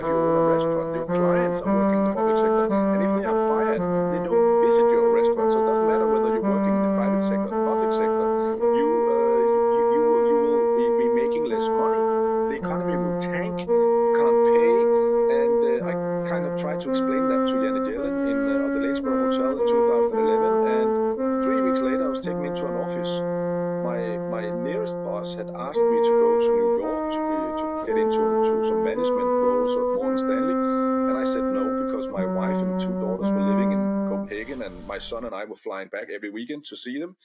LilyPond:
\new Staff \with { instrumentName = "bassoon" } { \time 4/4 \tempo 4 = 56 e4 f8 g8 a8 g8 a8 f8 | ais4 a4 g4 a4 | ais2~ ais8. a4 f16~ | f8. ais2 f4 c'16~ |
c'8. cis'4 c'8 ais8 a4 c'16~ | c'8. f2.~ f16 | ais4 dis'4 a4 b4 | c'2 fis4 g4 | }